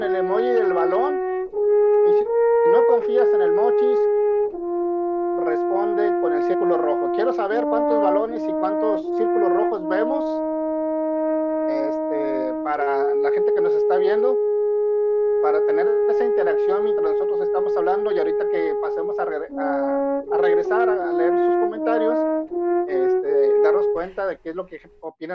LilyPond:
\new Staff \with { instrumentName = "horn" } { \time 4/4 \tempo 4 = 80 fis'2 gis'4 ais'4 | gis'2 f'2~ | f'2 d'4 dis'4 | f'4 dis'2.~ |
dis'4 gis'2.~ | gis'1~ | gis'2 cis'4 gis'8 fis'8 | f'4 dis'4 f'8 fis'8 gis'4 | }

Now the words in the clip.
el emoji del balón. Y si no confías en el mochis, responde con el círculo rojo. Quiero saber cuántos balones y cuántos círculos rojos vemos este, para la gente que nos está viendo, para tener esa interacción mientras nosotros estamos hablando y ahorita que pasemos a, regresar a leer sus comentarios, este, darnos cuenta de qué es lo que opina